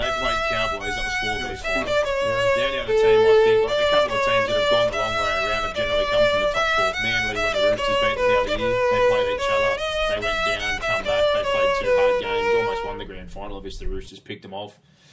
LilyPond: \new Staff \with { instrumentName = "violin" } { \time 4/4 \tempo 4 = 147 e''2 fis''2 | e''8 d''8 cis''2 a'4~ | a'4 d''4 cis''4 d''4 | e''2 d''2 |
e''4 fis''4 e''8 d''8 cis''4 | b'8. d''16 b'2 cis''4 | dis''4 e''4 fis''8 e''8 d''4 | cis''4 b'4 ais'2 | }